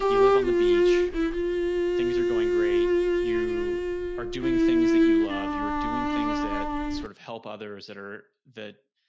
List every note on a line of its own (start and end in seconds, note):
0.00 0.43 G4
0.43 1.09 F4
1.14 1.32 E4
1.32 4.41 F4
4.41 5.29 E4
5.29 7.05 D4